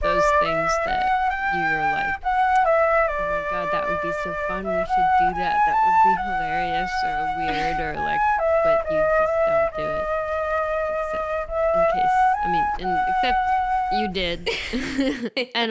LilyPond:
\new Staff \with { instrumentName = "flute" } { \time 4/4 \tempo 4 = 136 d''4 e''4 fis''4 g''4~ | g''4 fis''4 e''4 d''4~ | d''2~ d''8 e''8 fis''4 | gis''4 a''4 fis''2~ |
fis''2 gis''4 e''4 | dis''4 e''4 dis''2~ | dis''2 e''4 fis''4 | gis''4 fis''2. | }